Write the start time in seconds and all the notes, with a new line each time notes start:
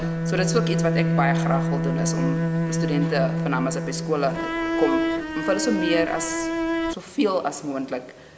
0.00 E3
4.34 E4
5.19 D#4
6.09 E4